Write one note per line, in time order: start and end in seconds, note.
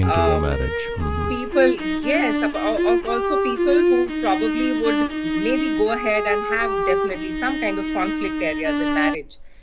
0.02 0.51 G#4
0.51 1.00 A#4
1.00 1.50 G#4
1.52 1.77 F4
1.78 2.02 D#4
2.02 2.53 D4
2.54 2.76 D#4
2.76 3.01 F4
3.05 3.56 G4
3.56 4.07 F4
4.08 4.83 D#4
4.83 5.08 D4
5.09 5.85 D#4
5.86 6.58 G#4
6.58 7.09 G4
7.13 8.64 D#4
8.64 9.15 D4